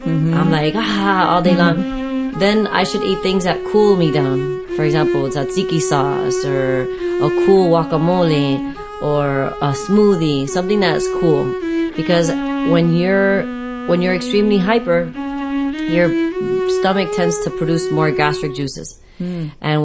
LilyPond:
\new Staff \with { instrumentName = "viola" } { \time 4/4 \tempo 4 = 103 c'8 cis'8 dis'4. cis'8 c'4 | gis'2 fis'2 | f'4 fis'2. | f'4 cis'2 gis'4~ |
gis'2 fis'2 | e'8 dis'8 cis'4 b2~ | b2 cis'4 dis'8 e'8 | fis'4 gis'4 fis'2 | }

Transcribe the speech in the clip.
mm-hmm. I'm like ah all day long. Mm-hmm. Then I should eat things that cool me down. For example, tzatziki sauce or a cool guacamole or a smoothie, something that's cool. Because when you're when you're extremely hyper, your stomach tends to produce more gastric juices. Hmm. And